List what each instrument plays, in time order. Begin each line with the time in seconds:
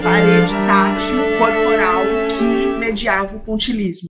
0.00 cello F3, viola D4, violin A4 F5
0.48 cello G3, violin A#4 E5
0.98 cello A3, violin A4
1.91 viola C#4
2.36 violin G4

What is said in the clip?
parede tátil corporal que mediava o pontilismo,